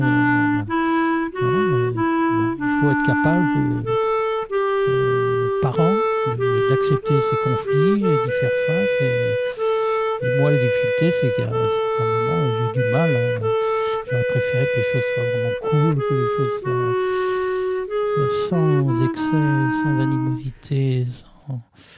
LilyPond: \new Staff \with { instrumentName = "clarinet" } { \time 4/4 \tempo 4 = 94 d'4 e'4 fis'4 e'4 | d'2 a'4 g'4~ | g'4 a'4 g'4 a'4 | g'8 a'8 b'2 a'4 |
b'2 a'2 | b'4 a'4 b'2~ | b'8 a'8 gis'4 fis'2 | gis'4 fis'8 e'8 dis'2 | }